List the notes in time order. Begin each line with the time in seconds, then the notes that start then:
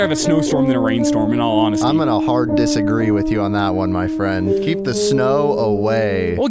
0.00 D#4
0.23 D4
0.49 C4
0.98 D4
1.47 D#4
2.48 D4
2.98 D#4
4.45 G3
4.91 G#3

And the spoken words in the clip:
have a snowstorm than a rainstorm. In all honesty, I'm gonna hard disagree with you on that one, my friend. Keep the snow away. Well,